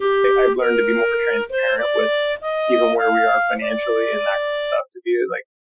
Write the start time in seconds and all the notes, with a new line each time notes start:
0.00 G4
0.59 A#4
1.49 C5
1.78 D5
2.41 D#5
2.97 F5
3.60 D5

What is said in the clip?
I've learned to be more transparent with even where we are financially and that stuff to be like,